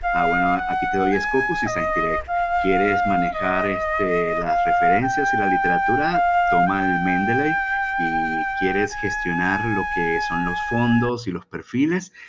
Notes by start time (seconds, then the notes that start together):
0.02 F5
0.56 F#5
1.12 G#5
1.66 D#5
2.27 F5
3.32 D#5
4.44 F5
5.01 G5
6.12 F5
6.66 G5
8.89 G#5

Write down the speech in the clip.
Ah, bueno, aquí te doy Scopus y Science Direct. ¿Quieres manejar este, las referencias y la literatura? Toma el Mendeley. ¿Y quieres gestionar lo que son los fondos y los perfiles?